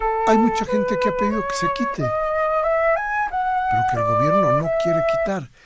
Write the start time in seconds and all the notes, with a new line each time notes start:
0.00 A4
0.67 B4
1.30 C#5
1.99 D#5
2.63 E5
2.96 G#5
3.31 F#5
3.95 D5
4.63 E5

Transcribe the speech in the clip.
hay mucha gente que ha pedido que se quite, pero que el gobierno no quiere quitar.